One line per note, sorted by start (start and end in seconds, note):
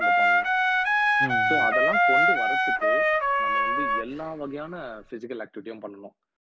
0.00 0.43 F5
0.44 0.84 F#5
0.84 1.28 G#5
1.29 1.71 F#5
1.71 1.93 D#5
1.93 2.35 F5
2.35 2.78 F#5
2.80 3.20 D#5
3.20 4.07 C#5